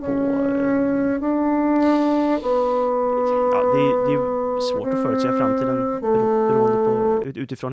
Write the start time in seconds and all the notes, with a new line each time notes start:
0.00 C#4
1.20 D4
2.42 B3
4.82 C4
6.01 A3